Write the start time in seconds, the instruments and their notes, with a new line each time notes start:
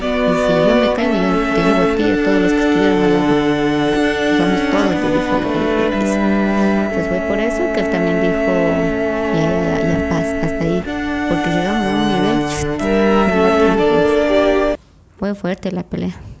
0.00 viola B3, cello B3, violin F#4 D5
0.98 cello A3, viola C#4, violin A4 E5
1.97 viola D4, cello D4, violin F#5
2.94 cello D3
3.95 cello D4
4.42 cello C#4
4.92 cello B3, violin B4
5.43 cello A3
5.90 cello G3, violin E5
6.89 cello A3, viola C#4, violin A4
10.85 cello D4, viola D4, violin F#5
11.83 cello D3
12.78 cello G3, violin A#4 E5
13.30 cello A3, viola C#4, violin A4
13.78 cello A#3, viola D4, violin D5
14.27 violin G4